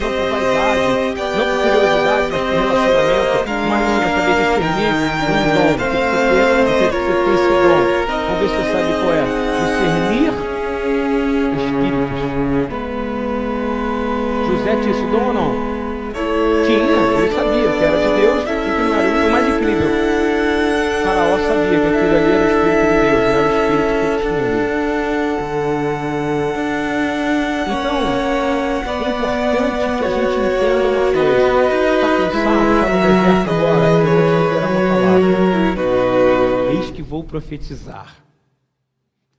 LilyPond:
<<
  \new Staff \with { instrumentName = "violin" } { \time 4/4 \tempo 4 = 52 dis''4 g''4 dis''4 f''4 | g''4 f''8. dis''16 cis''4 dis''4 | fis''4 e''2.~ | e''2 cis''4 d''4 |
e''4 fis''2 e''4~ | e''4 fis''2.~ | fis''2. dis''4 | e''4 dis''8 cis''4. b'4 | }
  \new Staff \with { instrumentName = "violin" } { \time 4/4 c''4 d''4 c''4 ais'4~ | ais'4 c''4 ais'4. gis'8~ | gis'2. b'4~ | b'2 a'4. gis'8 |
a'1~ | a'1 | cis''4 d''4 cis''4 b'4~ | b'8 ais'8 b'4. ais'8 fis'4 | }
  \new Staff \with { instrumentName = "viola" } { \time 4/4 g'2. d'4 | dis'8 d'8 c'4 f'4 dis'4~ | dis'4 cis'2 b4~ | b2 e'4 d'4 |
e'2 d'4 e'4~ | e'4 d'2. | cis'4 b4 fis'2 | e'8 fis'8 gis'4 fis'8. e'16 dis'4 | }
  \new Staff \with { instrumentName = "cello" } { \time 4/4 c'4 b4 c'8 ais8 gis8 ais8 | dis4 a4 ais4 c'4~ | c'4 cis'4 cis4 gis4~ | gis2 a4 b4 |
cis'4 d'2. | cis'4 d'4 d4 d'4 | ais4 b4. ais8 b8 dis'8 | gis8 fis8 e4 fis4 b,4 | }
>>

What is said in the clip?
não por vaidade, não por curiosidade, mas por relacionamento, mais você vai saber discernir um dom que precisa ter, você precisa ter esse dom. Vamos ver se você sabe qual é. Discernir espíritos. José tinha esse dom ou não? Tinha, ele sabia o que era de Deus e o que não era. O mais incrível, Faraó sabia que aquilo ali era o Espírito de Deus, não era o Espírito que tinha ali. Então, é importante que a gente entenda uma coisa. Está cansado? Está no deserto agora? Eu vou te liberar uma palavra. Eis que vou profetizar.